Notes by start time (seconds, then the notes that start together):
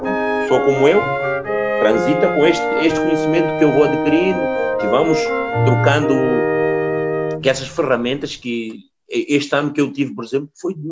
0.00 C4 D#4 G#4 G#5
0.48 C#4 F5
0.74 D#4
0.95 C#3 F4 C#5
1.22 G4
1.44 G#3 G#4 C5 D#5
1.93 F3 F5
2.39 A#3 D4 A#4
2.87 D#3 D#4 G5
3.83 D#4
4.07 D4
4.31 C4 C5
4.55 A#3
4.78 G#3 F5
5.04 A#3 A#4
5.27 C4
5.50 A#2 D4
5.75 G#4
5.98 D#3 A#3 G4 D#5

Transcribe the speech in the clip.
pessoa como eu, transita com este, este conhecimento que eu vou adquirindo, que vamos trocando que essas ferramentas que este ano que eu tive, por exemplo, foi